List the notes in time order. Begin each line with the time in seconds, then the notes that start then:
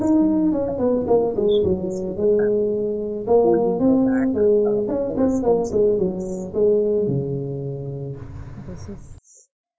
0.00 D#4
0.52 C#4
0.78 B3
1.07 A#3
1.35 G#3
1.64 F#3
2.17 G#3
3.27 A#3
3.79 C4
4.34 G#3
4.88 C#4
5.16 C4
5.42 A#3
5.71 G#3
5.98 F#3
6.54 G#3
7.07 C#3